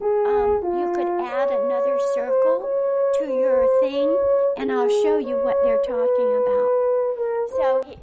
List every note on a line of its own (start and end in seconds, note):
0.01 0.62 G#4
0.62 1.27 F4
1.29 2.26 C#5
2.26 2.59 C5
2.60 3.25 C#5
3.26 3.90 C5
3.90 4.56 C#5
4.57 5.23 G#4
5.23 5.86 C#5
5.86 7.16 B4
7.16 7.49 A#4
7.51 7.83 C5